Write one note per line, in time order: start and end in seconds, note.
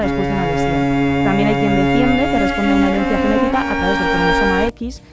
0.00 2.35 C#3
0.00 4.69 C#4
0.00 3.51 G#4
0.00 3.52 F5
2.35 2.94 C#4
2.96 3.54 C4
3.51 4.69 A#3
3.51 4.69 A#4
3.51 4.69 G5